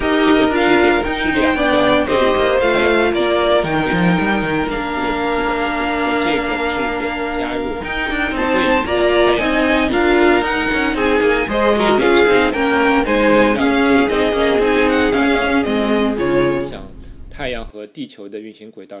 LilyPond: <<
  \new Staff \with { instrumentName = "violin" } { \time 4/4 \tempo 4 = 115 dis''4 f''4 g''2 | dis''4 f''4 d''4 g''4~ | g''4 f''2.~ | f''2. g''4 |
a''4 ais''4 gis''4 f''4 | fis''4 gis''4 dis''4 f''4 | g''4 gis''4 f''4 dis''4 | gis''8 fis''8 f''4 dis''4 cis''4 | }
  \new Staff \with { instrumentName = "violin" } { \time 4/4 ais'2~ ais'8 c''8 d''4 | c''2 ais'2~ | ais'1~ | ais'1 |
c''4 d''4 dis''4 ais'4~ | ais'4 gis'4 c''8 ais'8 gis'4 | ais'4 c''4 gis'2~ | gis'1 | }
  \new Staff \with { instrumentName = "viola" } { \time 4/4 g'4 f'4 dis'4 d'4 | g'4 f'2 dis'4~ | dis'4 d'2.~ | d'2. dis'4~ |
dis'4 f'4 dis'4 f'4 | dis'2 gis'8 fis'8 f'8 dis'8 | cis'4 dis'4 cis'4 dis'8 cis'8 | dis'4 cis'4 c'4 f'4 | }
  \new Staff \with { instrumentName = "cello" } { \time 4/4 dis'4 d'4 dis'4 b4 | c'8 ais8 a4 ais4 dis8 f8 | g8 dis8 ais2.~ | ais2. dis'8 d'8 |
c'4 ais4 c'4 d'4 | dis'8 cis'8 c'8 ais8 gis4 cis'8 c'8 | ais4 gis4 cis'4 c'8 ais8 | c'4 cis'4 gis4 cis4 | }
>>